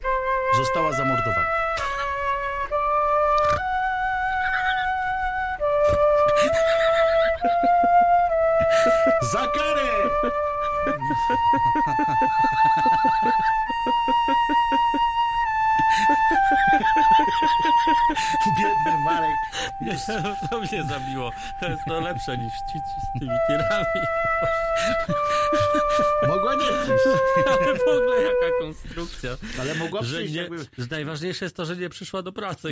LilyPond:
\new Staff \with { instrumentName = "flute" } { \time 4/4 \tempo 4 = 67 c''4 e''4 cis''4 d''4 | fis''2~ fis''16 d''4 e''8.~ | e''16 f''4 e''4 d''4.~ d''16~ | d''16 ais''4 a''2 ais''8.~ |
ais''4~ ais''16 a''4 g''8 a''8 ais''8.~ | ais''16 a''4. g''2~ g''16~ | g''2 e''2 | d''2 c''4 b'4 | }